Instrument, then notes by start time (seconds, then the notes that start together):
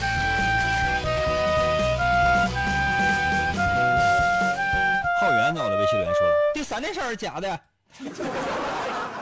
clarinet
0.00 G5
1.03 D#5
1.97 F5
2.53 G5
3.56 F5
4.55 G5
5.03 F5
5.54 D#5
6.05 D5